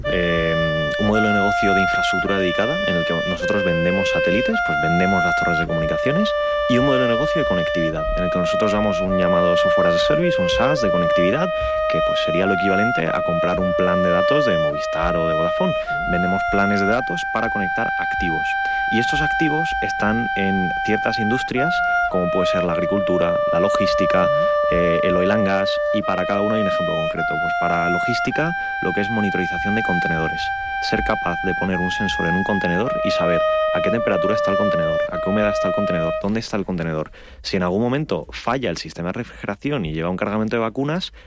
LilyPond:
\new Staff \with { instrumentName = "clarinet" } { \time 4/4 \tempo 4 = 53 d''4 f''4 d''4 c''4 | f''4 d''2 dis''4 | d''4 c''8 d''8 dis''4 f''8 dis''8 | d''4 dis''4 f''4 g''4~ |
g''2. f''8 dis''8 | d''2. dis''4 | f''4 g''2. | gis''4 dis''4 d''4 dis''4 | }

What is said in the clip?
Eh, un modelo de negocio de infraestructura dedicada, en el que nosotros vendemos satélites, pues vendemos las torres de comunicaciones, y un modelo de negocio de conectividad, en el que nosotros damos un llamado software as a service, un SaaS de conectividad, que pues sería lo equivalente a comprar un plan de datos de Movistar o de Vodafone. Vendemos planes de datos para conectar activos. Y estos activos están en ciertas industrias, como puede ser la agricultura, la logística, eh, el oil gas y para cada uno hay un ejemplo concreto. Pues para logística, lo que es monitorización de contenedores. Ser capaz de poner un sensor en un contenedor y saber a qué temperatura está el contenedor, a qué humedad está el contenedor, dónde está el contenedor. Si en algún momento falla el sistema de refrigeración y lleva un cargamento de vacunas,